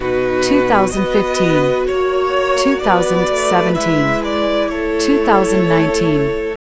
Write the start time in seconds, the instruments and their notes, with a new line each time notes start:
0.00 cello B2, viola D#4, violin F#4 B4
0.90 cello B3, viola F#4, violin B4 D#5
1.86 cello A#3, violin C#5
2.78 cello B3, violin B4 D5
3.29 cello A3
3.74 cello G#3, viola E4, violin E5
4.24 violin D5
4.68 cello A3, violin A4 C#5